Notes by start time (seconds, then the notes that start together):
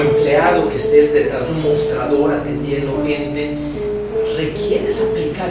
0.02 A3
0.40 G#3
0.81 A3
1.20 B3
1.61 A3
2.00 D4
2.40 D3
2.93 D4
3.73 G#3
4.11 A3
4.53 G#3
4.93 A3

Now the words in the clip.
empleado, que estés detrás de un mostrador atendiendo gente, requieres aplicar